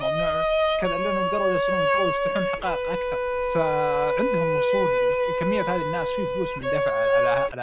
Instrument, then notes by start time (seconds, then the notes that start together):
violin
0.00 D#5
0.83 C#5
2.64 B4
6.62 C#5